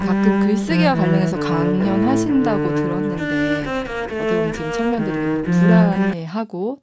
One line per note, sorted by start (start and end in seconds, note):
0.00 0.67 G3
0.69 0.92 F3
0.92 1.33 E3
1.33 1.79 D3
1.83 2.28 A2
2.29 3.18 D3
3.18 3.63 D4
3.64 3.86 C4
3.86 4.08 A#3
4.09 4.54 A3
4.55 4.98 A#3
4.98 5.43 D#3
5.46 5.92 F3
5.93 6.13 G3